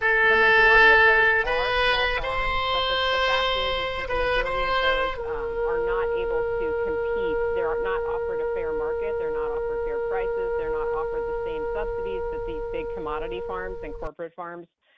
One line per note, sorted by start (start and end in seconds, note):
0.01 1.45 A4
1.45 2.19 B4
2.22 4.07 C5
4.08 4.44 B4
4.44 5.17 C5
5.17 14.05 A#4